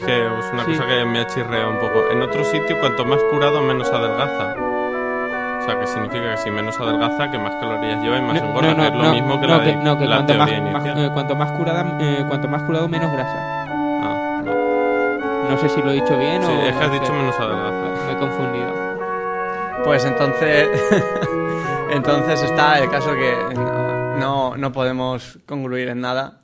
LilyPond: <<
  \new Staff \with { instrumentName = "trumpet" } { \time 4/4 \tempo 4 = 79 cis''2 d''4 e''4 | cis''4 fis''4 d''2 | e''4 fis''2.~ | fis''1~ |
fis''4 a''4 fis''4 f''4 | fis''4 gis''2 fis''4~ | fis''4 cis''4 dis''2 | cis''4 dis''4 cis''4 b'4 | }
  \new Staff \with { instrumentName = "horn" } { \time 4/4 ais'2 b'2 | a'4 cis''4 fis'4 b'4 | a'1~ | a'1~ |
a'2. gis'4 | a'4 b'4 cis''8 b'8 ais'4~ | ais'2 b'2~ | b'8 ais'8 b'4 ais'4 fis'4 | }
  \new Staff \with { instrumentName = "trombone" } { \time 4/4 fis'2. e'4~ | e'4 cis'4 d'8 e'8 fis'4 | e'4 d'2.~ | d'1~ |
d'4 e'4 d'4 b4 | cis'4 d'4 f'4 cis'4~ | cis'4 fis'2 gis'4~ | gis'8 fis'16 e'16 fis'4 e'16 dis'16 e'8 dis'4 | }
  \new Staff \with { instrumentName = "tuba" } { \time 4/4 fis2 b8 a8 gis4 | a4 ais4 b2 | cis'4 d'2 d4~ | d1~ |
d4 cis'4 d'2 | cis'4 b4 cis'4 fis4~ | fis2 b8 ais8 gis8 fis8 | e8 cis8 dis8 e8 fis4 b,4 | }
>>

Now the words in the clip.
que es una Sí. cosa que me ha chirreado un poco, en otro sitio cuanto más curado menos adelgaza. O sea, que significa que si menos adelgaza, que más calorías lleva y más No, engorda, no, no, que es lo no, mismo que no, la, de- no, que la cuanto más, teoría más- inicial. eh, cuanto más curada, eh, cuanto más curado menos grasa. Ah, vale. No sé si lo he dicho bien Sí, o es que has es dicho que- menos adelgaza. Me he confundido. Pues entonces, entonces está el caso que no, no, no podemos concluir en nada.